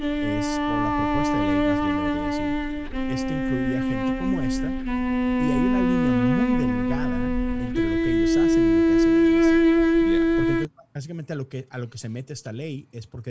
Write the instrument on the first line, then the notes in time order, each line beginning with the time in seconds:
viola
0.00 D4
2.92 C4
4.85 B3
7.75 E4